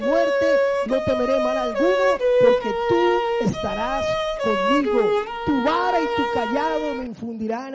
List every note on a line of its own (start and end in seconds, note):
0.00 0.88 C#5
0.89 1.74 D#5
1.74 2.19 C#5
2.19 2.60 B4
2.60 3.49 A#4
3.53 4.39 D#5
4.39 4.83 C#5
4.83 5.26 G#4
5.26 7.03 A#4